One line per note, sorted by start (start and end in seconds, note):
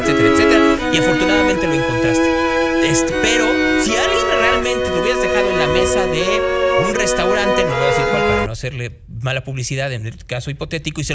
0.00 0.78 C#4
0.00 0.79 E4
0.00 0.77 G#4
0.00 0.77 E5
0.77 1.55 B3
0.77 1.54 D#4
0.77 3.85 B4
0.77 1.56 F#5
1.54 3.08 E4
1.54 3.09 E4
1.54 3.09 G#5
3.09 3.85 D#4
3.09 7.68 F#4
3.09 3.86 F#5
3.85 4.62 A#3
3.85 4.62 C#5
3.85 4.62 E5
4.62 6.16 B3
4.62 6.16 B4
4.62 6.16 D#5
6.16 6.93 A#3
6.16 6.93 C#5
6.93 7.68 B3
6.93 8.46 B4
6.93 7.69 D#5
7.68 8.06 A#3
7.68 8.45 G#4
7.68 8.46 F5
8.09 8.46 G#3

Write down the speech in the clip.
etcétera, etcétera, y afortunadamente lo encontraste. Este, pero si alguien realmente te hubieras dejado en la mesa de un restaurante, no voy a decir cuál para no hacerle mala publicidad en el caso hipotético y se